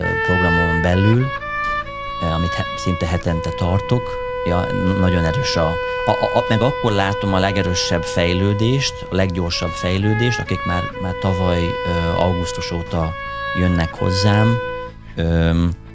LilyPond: \new Staff \with { instrumentName = "oboe" } { \time 4/4 \tempo 4 = 129 a'2 b'8 cis''8 d''4 | cis''2. b'4~ | b'1~ | b'1~ |
b'1~ | b'8 cis''4 gis'4 cis''4 b'8~ | b'1 | cis''2 b'2 | }